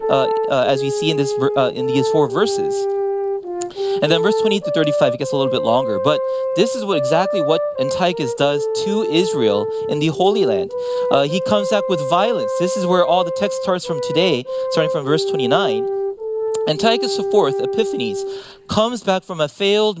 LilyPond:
\new Staff \with { instrumentName = "horn" } { \time 4/4 \tempo 4 = 104 a'4 gis'2 a'4 | g'2 f'8 g'8 a'4 | d''4 c''2. | d''4. c''8 ais'8 a'4.~ |
a'4. g'4 b'4 c''8~ | c''1 | b'4 c''4 g'2 | a'4 g'2. | }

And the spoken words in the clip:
uh, uh, as we see in, this, uh, in these four verses. And then verse 28 to 35, it gets a little bit longer. But this is what exactly what Antiochus does to Israel in the Holy Land. Uh, he comes back with violence. This is where all the text starts from today, starting from verse 29. Antiochus IV, Epiphanes, comes back from a failed